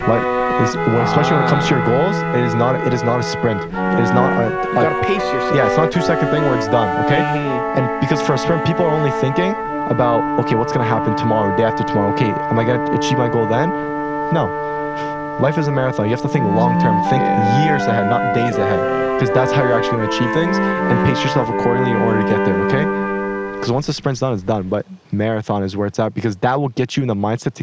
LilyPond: <<
  \new Staff \with { instrumentName = "flute" } { \time 4/4 \tempo 4 = 81 dis''4 e''2.~ | e''4 fis''2 d''4 | e''4 fis''4 e''2~ | e''4 fis''2.~ |
fis''1~ | fis''2 a''4 g''4 | f''4 e''4 d''4 c''4~ | c''4 b'2. | }
  \new Staff \with { instrumentName = "trumpet" } { \time 4/4 b'1~ | b'4 ais'4 cis''4 b'4 | a'1~ | a'1~ |
a'1~ | a'2. b'4~ | b'4 g'2 a'4~ | a'4 g'2. | }
  \new Staff \with { instrumentName = "saxophone" } { \time 4/4 fis'4 gis'2.~ | gis'4 cis'4 fis'4. g'8 | fis'8 e'8 d'4 cis'2~ | cis'4 d'2.~ |
d'1~ | d'1~ | d'4 c'4 d'4 e'4 | d'1 | }
  \new Staff \with { instrumentName = "cello" } { \time 4/4 b4 e2.~ | e4 fis4 ais4 b4 | cis'4 d'4 a2~ | a4 d2.~ |
d1~ | d2 f4 g4~ | g4 c'4 b4 a8 g8 | fis8 d8 g2. | }
>>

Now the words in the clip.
Like This, when, especially when it comes to your Ah. goals, it is not. It is not a sprint. It is not a. You a- gotta pace yourself. yeah, it's not a two second thing where it's done. Okay. Mhm. And because for a sprint, people are only thinking about okay, what's gonna happen tomorrow, day after tomorrow. Okay, am I gonna achieve my goal then? No. Life is a marathon. You have to think long term. Think Yeah. years ahead, not days ahead, because that's how you're actually gonna achieve things. And pace yourself accordingly in order to get there. Okay. Mm. Because once the sprint's done, it's done. But marathon is where it's at because that will get you in the mindset to